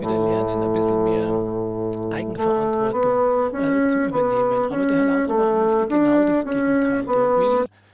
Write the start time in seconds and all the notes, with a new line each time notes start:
0.00 A2
2.37 A3
2.91 B3
3.51 C#4
4.11 B3
4.70 C#4
5.28 A3
5.88 D4
6.44 C#4
7.06 B3